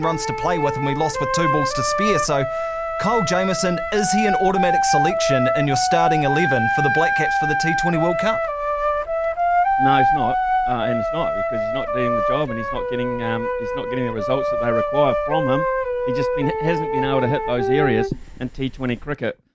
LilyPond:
\new Staff \with { instrumentName = "flute" } { \time 4/4 \tempo 4 = 106 a'2 c''4 d''4 | e''2. fis''4 | g''4 e''4 fis''4 g''4~ | g''2 e''4 d''4 |
e''8 f''8 g''4 fis''4 e''4~ | e''4 d''4 cis''8 b'4.~ | b'4 d''2 c''4 | b'4 a'2 g'4 | }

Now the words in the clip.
runs to play with, and we lost with two balls to spare. So, Kyle Jamieson, is he an automatic selection in your starting 11 for the Black Caps for the T20 World Cup? No, he's not, uh, and it's not because he's not doing the job and he's not getting um, he's not getting the results that they require from him. He just been hasn't been able to hit those areas in T20 cricket